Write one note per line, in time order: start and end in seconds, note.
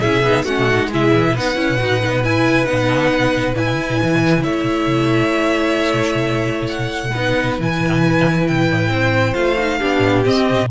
0.00 0.22 C#4
0.00 0.24 E4
0.00 0.44 G#4
0.00 0.44 E5
0.22 0.45 B3
0.22 0.46 D#4
0.44 0.88 A3
0.44 0.69 C#4
0.44 0.89 F#4
0.44 0.90 F#5
0.70 0.92 D#4
0.88 1.10 G#3
0.88 1.36 E4
0.88 1.32 G#4
0.88 1.36 E5
1.13 1.35 E3
1.32 1.55 B3
1.32 1.55 D#4
1.32 4.42 B4
1.32 2.24 F#5
1.55 1.77 C#4
1.55 1.77 E4
1.78 2.02 D#4
1.78 1.99 F#4
1.99 2.21 D#4
2.05 2.23 B3
2.23 2.66 E4
2.23 2.65 E4
2.23 2.65 G#5
2.65 3.55 B3
2.65 3.54 D#4
2.65 3.54 F#5
3.54 7.09 E4
3.54 4.00 E4
3.54 4.43 G#5
4.02 4.44 E3
4.42 7.10 A3
4.42 7.08 C#5
4.42 6.65 E5
6.68 7.57 F#5
7.11 7.58 B3
7.11 7.59 D#4
7.11 8.89 B4
7.58 8.89 E3
7.58 9.34 E4
7.58 8.47 G#5
8.47 9.34 G5
8.89 9.33 C4
8.89 9.78 C5
9.34 9.80 A3
9.34 9.56 F4
9.34 10.23 F5
9.58 9.80 D#4
9.78 10.25 B3
9.78 10.24 D4
9.78 10.66 G4
10.24 10.66 C4
10.24 10.66 D#5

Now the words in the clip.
bei denen das gerade Thema ist, also ähm, danach wirklich übermannt werden von Schuldgefühlen, das habe ich schon erlebt, bis hin zu wirklich suizidalen Gedanken, weil ähm, ja, weil das so